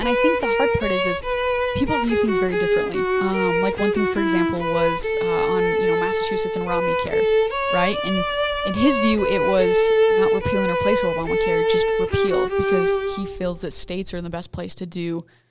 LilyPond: \new Staff \with { instrumentName = "violin" } { \time 4/4 \tempo 4 = 144 b'4 ais'4 cis''4 b'4~ | b'8 ais'8 gis'8 fis'8 gis'4 fis'4 | ais'4 gis'8 fis'8 e'4 b'4 | a'1 |
b'4 a'4 cis''4 d''4~ | d''4 cis''4 b'4 a'4~ | a'4 b'2 a'4~ | a'4 g'8 fis'8 g'2 | }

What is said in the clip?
And I think the hard part is, is people view things very differently. Um, like one thing, for example, was uh, on you know Massachusetts and Romney Care, right? And in his view, it was not repeal and replace Obamacare, just repeal because he feels that states are in the best place to do